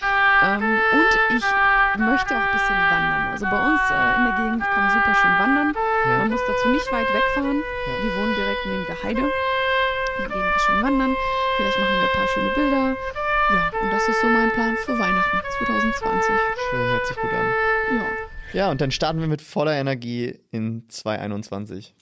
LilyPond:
\new Staff \with { instrumentName = "oboe" } { \time 4/4 \tempo 4 = 105 g'4 a'4. g'4 fis'8 | g'2 fis'2 | g'2 a'4 b'4 | c''4 b'2. |
c''2 d''4 c''4~ | c''2. d''4 | a'2 d''4 cis''4 | a'4 b'4 a'2 | }